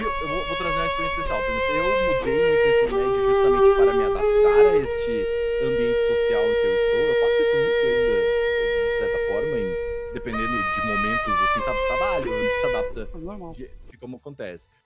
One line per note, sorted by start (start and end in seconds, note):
0.00 1.26 C#5
1.26 2.23 C5
2.25 2.89 A#4
2.91 4.18 G4
4.18 4.82 G#4
4.84 10.33 A#4
10.33 11.27 D#5
11.27 11.58 D5
11.58 12.23 C5
12.26 12.90 B4